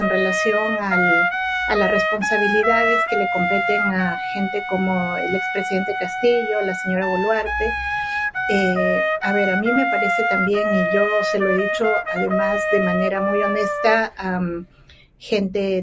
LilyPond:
\new Staff \with { instrumentName = "trumpet" } { \time 4/4 \tempo 4 = 137 dis''2 f''4 fis''4 | dis''4 gis''4 e''4 f''4~ | f''4 fis''2.~ | fis''1 |
a''4 gis''2 fis''4 | dis''4 fis''4 f''2 | dis''2 d''8 dis''8 f''8 dis''16 f''16 | dis''2 d''2 | }